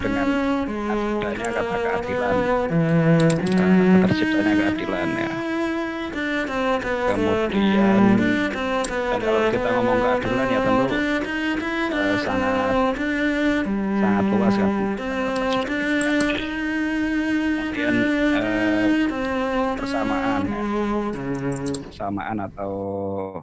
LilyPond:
\new Staff \with { instrumentName = "cello" } { \time 4/4 \tempo 4 = 88 cis'4 gis4 ais4 b4 | e4 fis4 dis'4 e'4~ | e'4 d'8 c'8 b8 a8 g4 | d'8 c'8 b8 a8 b4 c'4 |
d'8 dis'8 e'8 d'8 c'4 d'4 | g2 c'4 d'4 | dis'2 d'4 dis'4 | c'4 cis'4 gis4 cis4 | }